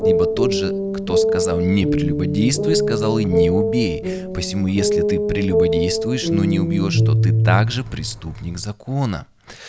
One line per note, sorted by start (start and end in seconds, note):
0.00 0.35 A3
0.35 1.07 G3
1.07 1.81 A3
1.81 2.54 D3
2.56 3.30 G#3
3.30 4.02 A3
4.02 4.75 F#3
4.76 5.49 G#3
5.49 6.22 A3
6.22 6.93 E3
6.93 7.66 A2